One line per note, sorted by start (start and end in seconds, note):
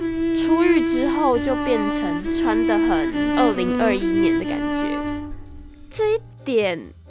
0.00 1.33 E4
1.34 2.22 D4
2.24 3.13 E4
3.13 3.54 D4
3.54 3.98 B3
4.01 4.43 E4
4.43 5.32 D4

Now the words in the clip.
出狱之后就变成穿得很二零二一年的感觉，这一点。